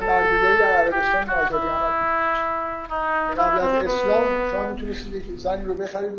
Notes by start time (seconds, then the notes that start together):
0.00 A4
0.90 G4
1.27 F#4
1.51 E4
2.88 D#4
3.37 E4
3.60 C4
3.85 B3